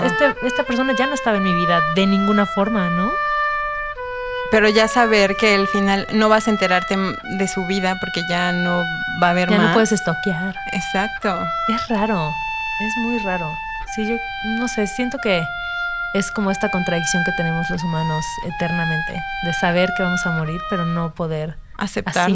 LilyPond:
\new Staff \with { instrumentName = "oboe" } { \time 4/4 \tempo 4 = 91 a'8 b'8 c''4 d''4 e''4 | d''2 b'4 cis''4 | d''4 e''2 fis''4~ | fis''1 |
g''4 e''4 a''2~ | a''4 g''2 f''4~ | f''4 g''2 ais''4 | gis''4 g''4 f''4 dis''4 | }